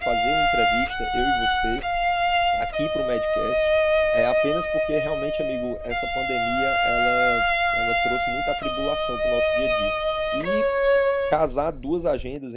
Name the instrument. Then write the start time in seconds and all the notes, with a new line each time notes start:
violin
0.00 F5
0.89 F#5
1.82 F5
2.72 D#5
5.89 F5
8.61 D#5
10.44 C#5